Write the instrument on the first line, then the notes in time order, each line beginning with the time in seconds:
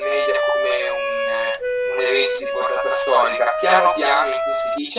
clarinet
0.00 D5
0.79 C#5
1.60 B4
2.41 C#5
3.20 D#5
4.00 E5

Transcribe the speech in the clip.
media come un, eh, un, evento di portata storica. Piano piano in questi dieci